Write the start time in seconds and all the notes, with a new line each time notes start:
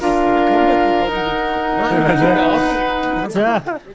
0.00 D4 F4 A#4 F5
1.07 D#4
1.13 F#5
2.19 B4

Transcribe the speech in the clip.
Нэг камбэк хийх боломж өгөх байхгүй. Тийм байна. За.